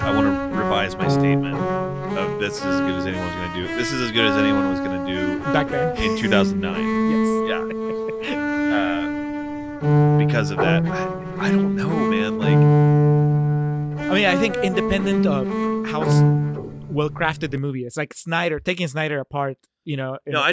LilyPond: \new Staff \with { instrumentName = "double bass" } { \time 4/4 \tempo 4 = 116 cis'4 fis4 cis4 fis4 | gis4 cis'4 dis'4 e'4 | cis'2 d'8 cis'8 b8 a8 | g4 a2. |
d'2. d4~ | d8 e8 fis4 g4 a4 | d2. d'8 cis'8 | b8 a8 g4 a4 d4 | }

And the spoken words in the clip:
I want to revise my statement of this is as good as anyone was going to do. This is as good as anyone was going to do back then in 2009. yes Yeah. uh because of that. I I don't know, man. Like i mean i think independent of how well crafted the movie is like snyder taking snyder apart you know in, no, I